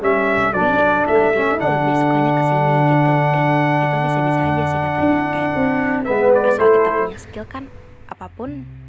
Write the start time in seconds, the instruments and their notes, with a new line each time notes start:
0.00 tuba G3, trombone C#4, horn A4, trumpet E5
0.53 tuba F#3, trombone D4, trumpet D5
1.07 tuba A3, trumpet E5
1.34 trombone C#4
1.58 tuba D3, trombone D4, trumpet F#5
4.99 tuba D4
5.55 tuba C4
6.04 tuba G#3, trombone B3, horn B4, trumpet E5
6.34 trumpet D5
6.57 tuba A3, trombone E4, horn A4, trumpet C5